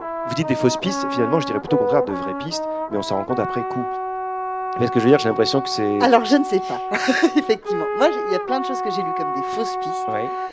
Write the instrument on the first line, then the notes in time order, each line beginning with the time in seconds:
trombone
0.00 E4
0.41 D#4
0.82 C#4
1.67 B3
2.10 C#4
2.49 D#4
2.90 E4
3.28 F#4
7.65 G#4
8.47 F#4